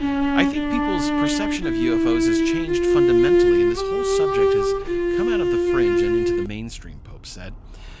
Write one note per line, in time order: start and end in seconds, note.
0.00 0.54 C#4
0.54 1.61 D4
1.62 2.67 E4
2.67 3.75 F4
3.75 4.82 G4
4.87 6.46 F4